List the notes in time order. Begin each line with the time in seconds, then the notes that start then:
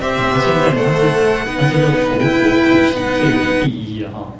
0.00 C4 G4 C5 E5
0.35 B3
0.74 A3 A4 F#5
1.45 B3 D#4 B4
2.18 E4 G5
2.92 B3 D#4 F#5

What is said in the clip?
那他现在他是他叫做头陀苦行最为第一啊哈。